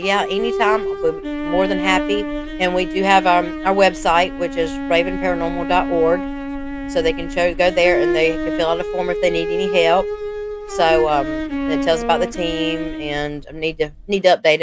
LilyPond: \new Staff \with { instrumentName = "viola" } { \time 4/4 \tempo 4 = 146 g'2. d'4~ | d'2 dis'2~ | dis'2 cis'2~ | cis'1~ |
cis'2~ cis'8 dis'8 f'4 | dis'4 gis'2.~ | gis'2 g'8 f'8 dis'4 | cis'4 ais4 dis'2 | }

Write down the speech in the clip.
Yeah. Anytime. We're more than happy. And we do have um, our website, which is ravenparanormal.org. So they can show, go there and they can fill out a form if they need any help. So, um, and it tells about the team and I need to need to update.